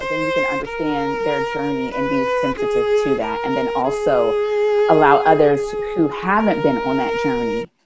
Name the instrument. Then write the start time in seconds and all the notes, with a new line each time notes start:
violin
0.00 C5
0.64 A#4
1.91 B4
2.56 G#4
3.21 A#4
3.84 G#4
6.38 A#4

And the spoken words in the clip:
again you can understand their journey and be sensitive to that, and then also allow others who haven't been on that journey